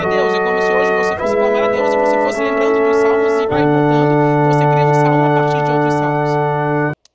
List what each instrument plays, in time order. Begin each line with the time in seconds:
0.00 tuba F#3, trombone F#4, horn A4, trumpet D#5
1.17 tuba G#3, trombone E4, horn B4, trumpet E5
1.75 trombone D4
2.32 tuba A3, trombone C#4, horn A4
3.47 tuba D3, trombone D4, trumpet F#5